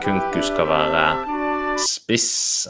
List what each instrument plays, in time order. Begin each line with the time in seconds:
0.00 bassoon E4, clarinet G4, oboe B4, flute G5
0.30 bassoon D4, flute E5
0.63 bassoon C4, oboe E5, flute A5
1.25 bassoon D4, clarinet F#4, oboe D5
1.74 flute B5